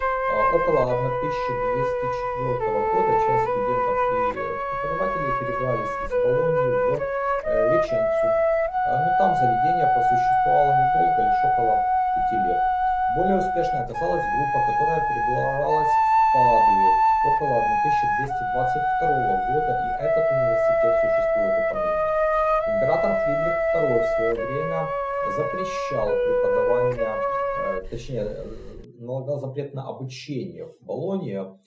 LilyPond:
\new Staff \with { instrumentName = "flute" } { \time 4/4 \tempo 4 = 69 c''4 b'2 a'4 | b'4 cis''2 b'4 | cis''8 dis''8 e''4 fis''2~ | fis''1 |
gis''2 a''2 | gis''4 fis''2 e''4~ | e''4 dis''4 e''2 | cis''2 b'4 cis''4 | }